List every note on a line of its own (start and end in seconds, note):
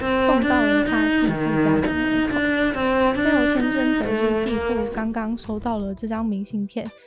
0.00 0.42 C4
0.42 0.86 D4
0.86 1.28 D#4
1.28 1.83 D#3
1.86 2.30 D#4
2.31 2.74 D4
2.74 3.15 C4
3.15 3.59 D4
3.60 4.04 D#4
4.04 4.48 A3
4.48 4.91 A#3